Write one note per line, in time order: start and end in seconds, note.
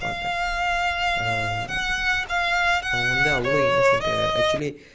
0.00 1.68 F5
1.68 2.25 F#5
2.29 2.82 F5
2.82 3.40 F#5
3.43 4.00 C#5
4.00 4.58 D#5